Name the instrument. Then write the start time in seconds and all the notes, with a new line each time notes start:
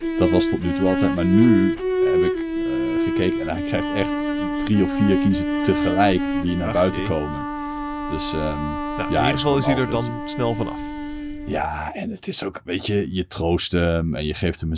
viola
0.01 E4
0.62 C#4
1.16 E4
1.78 F#4
2.34 E4
3.53 D4
4.72 C#4
5.30 D4
6.15 C#4
6.46 D4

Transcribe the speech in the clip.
dat was tot nu toe altijd. Maar nu heb ik eh, gekeken en hij krijgt echt drie of vier kiezen tegelijk die naar Ach, buiten jee. komen. Dus ehm, Nou, Ja, in ieder geval is hij er dan snel vanaf. Ja, en het is ook, weet je, je troost hem en je geeft hem een